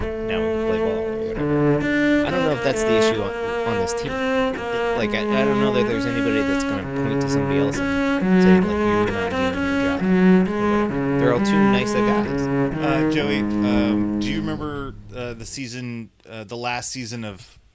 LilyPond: \new Staff \with { instrumentName = "cello" } { \time 4/4 \tempo 4 = 132 a2. d4 | d'4 c'8 ais8 a4 ais4~ | ais4 c'4 ais4 gis4~ | gis4 cis'2 cis4~ |
cis4 cis'4 fis4 gis4 | ais8 c'8 cis'4 fis4 gis4 | cis4 g4 gis4 cis4 | dis4 gis,2. | }